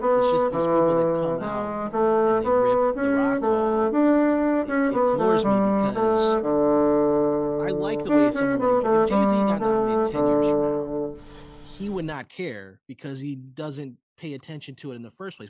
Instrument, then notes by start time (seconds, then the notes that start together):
bassoon
0.00 B3
0.51 E3
1.39 G#3
1.92 A3
2.43 B3
2.95 C#4
3.40 A3
3.91 D4
4.67 C#4
4.92 B3
5.17 A3
5.42 G3
5.94 A3
6.42 D3
8.07 D4
8.33 C#4
8.58 B3
8.82 A3
9.09 G3
9.58 A3
10.12 D3